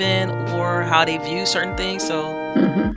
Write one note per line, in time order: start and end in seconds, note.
0.00 0.99 A#2
0.00 1.94 D4
0.00 0.97 F4
0.00 0.98 A#4
0.97 1.94 A#3
0.97 2.91 A#4
0.97 1.93 F5
1.93 2.91 D#4
1.93 2.92 D#4
1.93 2.90 G5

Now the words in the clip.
in or how they view certain things. So Mhm.